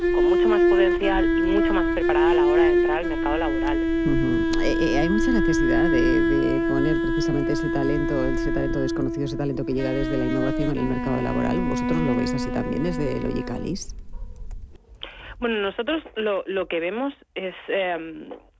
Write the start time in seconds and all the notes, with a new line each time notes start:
0.00 F4
1.01 E4
2.00 F4
3.01 E4
9.76 D#4
10.74 B3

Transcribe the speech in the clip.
con mucho más potencial y mucho más preparada a la hora de entrar al mercado laboral. Ujú. Eh, eh, hay mucha necesidad de, de poner precisamente ese talento, ese talento desconocido, ese talento que llega desde la innovación en el mercado laboral. ¿Vosotros lo veis así también desde Logicalis? Bueno, nosotros lo, lo que vemos es eh,